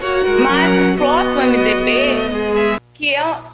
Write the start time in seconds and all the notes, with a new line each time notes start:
0.00 A#3 F#4 C#5 F#5
0.23 G#3 A#4
0.48 F#3 C#4
0.94 B3 F#4 D#5
1.95 A3
2.31 G#3 G#4
2.55 E5